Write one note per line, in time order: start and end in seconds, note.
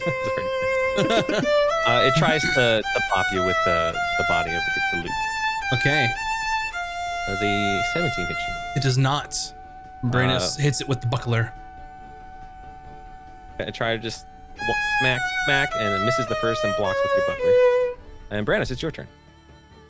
0.00 1.40 C5
1.42 1.69 D5
1.69 2.20 E5
2.20 2.77 F#5
2.82 3.09 G5
3.09 3.35 F#5
3.35 3.91 E5
3.93 4.47 F5
4.47 5.03 G5
5.06 5.61 A5
5.61 6.15 G5
6.15 6.71 A5
6.72 8.93 F5
8.93 14.54 F#5
14.58 15.14 G#5
15.14 15.70 F#5
15.70 16.26 E5
16.27 16.83 D#5
16.84 17.39 C#5
17.39 17.95 B4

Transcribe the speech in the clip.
it's already dead. Uh, it tries to, to pop you with the, the body of the, the lute. okay. Does a 17 hit you? It does not. Brannis Uh, hits it with the buckler. Try to just smack, smack, and it misses the first and blocks with your buckler. And Brandis, it's your turn.